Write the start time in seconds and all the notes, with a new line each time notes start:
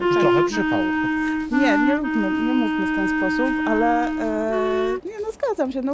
0.00 F4
0.50 D#4
1.50 D4
2.00 D#4
4.48 F#4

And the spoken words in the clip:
Już tak. trochę przypał. Nie, nie róbmy, nie mówmy w ten sposób, ale e, nie, no zgadzam się, no